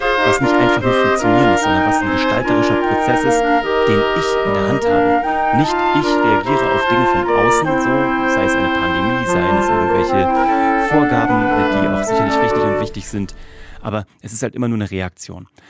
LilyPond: <<
  \new Staff \with { instrumentName = "flute" } { \time 4/4 \tempo 4 = 149 f''2 dis''4 f''4 | g''4 gis''2 g''4 | f''4 dis''2. | f''4 g''4 a''4 ais''4~ |
ais''4 a''4 ais''4 g''4~ | g''2. a''4~ | a''4 g''2 fis''4~ | fis''4 e''4. d''4. | }
  \new Staff \with { instrumentName = "oboe" } { \time 4/4 c''4 ais'4 c''4 ais'4~ | ais'4 c''4 ais'2~ | ais'1~ | ais'2 f''4 ais'4 |
c''2 d''4 c''4~ | c''1~ | c''4.~ c''16 ais'16 a'2 | b'2 a'2 | }
  \new Staff \with { instrumentName = "clarinet" } { \time 4/4 gis'8 g'8 f'4 g'4 f'4 | dis'2 f'4. dis'8~ | dis'8 d'8 g'2. | d'4 dis'4 f'2 |
g'4 f'2 e'4~ | e'2. f'4~ | f'4. e'4. d'4~ | d'2 cis'4 fis'4 | }
  \new Staff \with { instrumentName = "bassoon" } { \time 4/4 f'8 dis'8 d'4 c'4 d'4 | dis'4 c'4 d'4 dis'4 | ais4 dis2 g4 | ais4 dis'2 d'4 |
e'4 f'4 ais4 c'4~ | c'2. f8 g8 | a8 ais8 c'4 cis'4 d'8 cis'8 | b8 a8 g4 a4 d4 | }
>>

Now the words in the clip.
was nicht einfach nur funktionieren ist, sondern was ein gestalterischer Prozess ist, den ich in der Hand habe. Nicht ich reagiere auf Dinge vom Außen, so sei es eine Pandemie, seien es irgendwelche Vorgaben, äh, die auch sicherlich richtig und wichtig sind, aber es ist halt immer nur eine Reaktion.